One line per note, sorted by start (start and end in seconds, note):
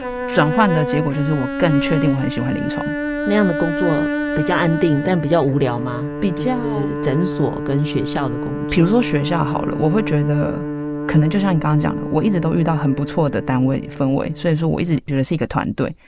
0.00 1.09 B3
1.12 2.19 C#4
2.19 5.46 D4
5.50 14.99 D3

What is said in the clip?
转换的结果就是我更确定我很喜欢临床。那样的工作比较安定，但比较无聊吗？比较诊所跟学校的工作，比如说学校好了，我会觉得可能就像你刚刚讲的，我一直都遇到很不错的单位氛围，所以说我一直觉得是一个团队。